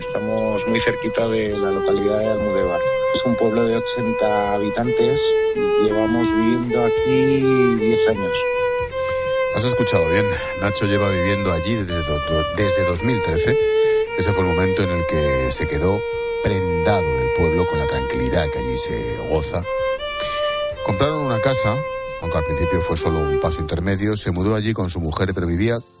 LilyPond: \new Staff \with { instrumentName = "violin" } { \time 4/4 \tempo 4 = 81 b'2 g'4 c''4~ | c''4 b'4. a'4 gis'8 | e'4 a'4 g'8 a'8 b'4 | c''4 b'4 c''2 |
d''4 c''8 ais'8 a'4 ais'4 | c''4 ais'2.~ | ais'2~ ais'8 c''8 d''4 | c''2 b'4 g'4 | }